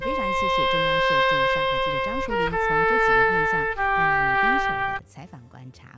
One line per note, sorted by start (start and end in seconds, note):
0.00 2.29 C5
2.29 2.50 A#4
2.51 3.76 A4
3.76 4.99 G4